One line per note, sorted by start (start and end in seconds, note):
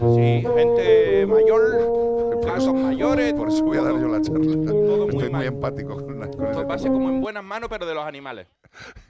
0.00 0.42 A#2
0.44 0.84 A#3
0.84 1.05 A3
1.06 1.27 G3
1.28 1.70 A3
1.71 2.56 A#3
2.56 2.98 C4
2.99 3.41 D4
3.41 4.26 D#4
4.26 4.67 D#3
4.67 5.09 G#3
5.11 6.38 C#3
6.38 6.80 C#4
6.82 7.25 C4